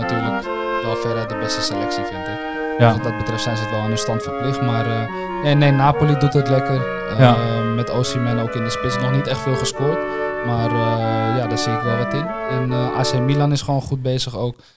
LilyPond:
<<
  \new Staff \with { instrumentName = "flute" } { \time 4/4 \tempo 4 = 142 f''4 c''4 d''4 dis''4 | f''4 g''2 gis''4~ | gis''4 dis''4 f''2 | ais''4 gis''4 fis''4 f''4 |
dis''2. e''4~ | e''2. d''4~ | d''4 a''4 g''4 fis''4 | e''2 d''2 | }
  \new Staff \with { instrumentName = "oboe" } { \time 4/4 a'8 ais'8 c''4. ais'8 a'4 | ais'2. c''4~ | c''2 cis''2~ | cis''4 c''4 cis''8 dis''8 f''16 cis''8.~ |
cis''4 c''2 cis''4 | d''2 cis''4 a'4~ | a'4 d''4 e''4 d''4~ | d''4 cis''4 a'2 | }
  \new Staff \with { instrumentName = "clarinet" } { \time 4/4 c'4 f'2 dis'4 | f'4 dis'2.~ | dis'4 gis'2. | fis'8 f'8 dis'4 ais'4 gis'4 |
ais'4 gis'2~ gis'8 a'8 | b'2 a'8 g'8 fis'4~ | fis'2 e'4 fis'8 a'8 | b'8 e'8 a'8 g'8 fis'2 | }
  \new Staff \with { instrumentName = "bassoon" } { \time 4/4 f8 g8 a4 ais4 c'4 | d'4 dis'4 dis4 gis4~ | gis2 cis'2 | fis4 gis4 ais8 c'8 cis'4 |
fis4 gis2 cis'4 | gis4 g4 a4 d4~ | d4 d'4 cis'4 d'4 | g4 a4 d2 | }
>>